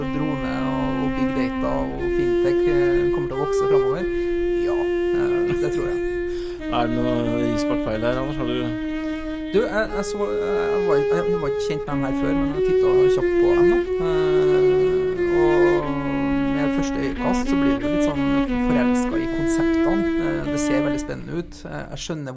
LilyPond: \new Staff \with { instrumentName = "viola" } { \time 4/4 \tempo 4 = 91 c'2. f'4~ | f'4 g'4 f'2~ | f'2 dis'4 d'4 | dis'2. gis'4~ |
gis'2 cis'4 fis'4 | f'4 fis'2 f'4 | cis'2 b8 cis'8 d'8 cis'8 | b4 e'2 d'4 | }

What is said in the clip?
drone og, og big data og fintech eh, kommer til å vokse framover? Ja, eh, det tror jeg. er det noe ris bak peilet her, Anders? Har du du, jeg, jeg, så, jeg, var, jeg, var, ikke kjent med dem her før, men jeg titta kjapt på dem. da. Uh, og med første øyekast så blir det jo litt sånn forelska i konseptene. Uh, det ser veldig spennende ut. Uh, jeg skjønner